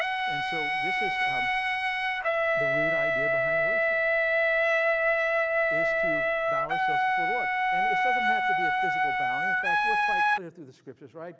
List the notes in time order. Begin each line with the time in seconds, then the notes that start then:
0.00 F#5
2.24 E5
6.69 F#5
9.63 G#5